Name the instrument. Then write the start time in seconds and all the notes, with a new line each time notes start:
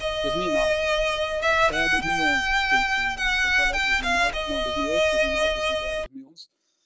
violin
0.00 D#5
1.41 E5
1.73 F#5
2.01 G5
3.17 F#5
3.73 G5
4.03 F5
4.33 D#5